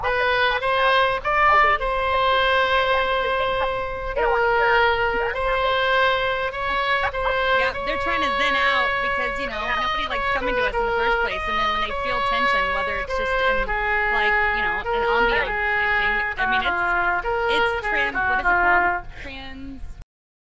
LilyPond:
\new Staff \with { instrumentName = "oboe" } { \time 4/4 \tempo 4 = 101 b'4 c''4 d''4 c''4~ | c''2. ais'4~ | ais'4 c''2 cis''4 | c''4 cis''2. |
dis''4 cis''8 b'8 ais'4 dis''4 | cis''2 c''4 gis'4~ | gis'4 ais'4 gis'4. fis'8 | f'4 ais'4 gis'8 fis'8 f'4 | }